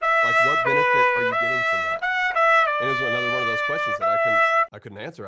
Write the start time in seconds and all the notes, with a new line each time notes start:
0.02 E5
0.65 B4
1.31 E5
2.01 F#5
2.34 E5
2.66 D5
4.00 E5